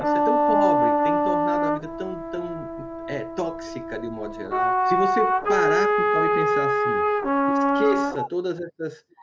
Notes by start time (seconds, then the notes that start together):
0.00 D4
1.79 E4
4.50 F#4
5.45 G#4
7.24 C#4